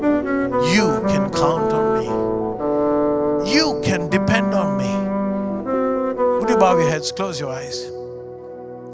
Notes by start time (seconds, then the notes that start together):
0.00 D4
0.24 C#4
0.50 B3
0.75 A3
1.02 G3
1.31 E3
1.54 A3
2.03 A2
2.58 D3
4.09 G3
5.64 C4
6.16 B3
6.41 A3
6.66 B3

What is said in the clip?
You can count on me. You can depend on me. Would you bow your heads, close your eyes?